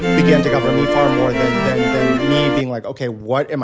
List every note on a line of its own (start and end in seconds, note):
0.00 0.43 F3
0.00 0.43 C4
0.00 0.44 A4
0.00 0.24 F5
0.24 0.45 D#5
0.43 0.88 A#2
0.43 0.86 A#3
0.43 1.30 F4
0.43 1.32 D5
0.87 1.32 A#3
0.87 1.30 D4
1.30 1.52 A3
1.30 1.52 C4
1.30 1.73 A#4
1.30 1.76 E5
1.52 1.73 G3
1.52 1.75 A#3
1.73 2.16 A3
1.73 2.20 C4
1.73 1.95 A4
1.73 1.98 F5
1.97 2.17 G4
1.97 2.18 E5
2.17 2.60 A#3
2.17 2.61 D4
2.17 2.60 F4
2.17 2.61 D5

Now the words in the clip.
began to govern me far more than than than me being like okay what am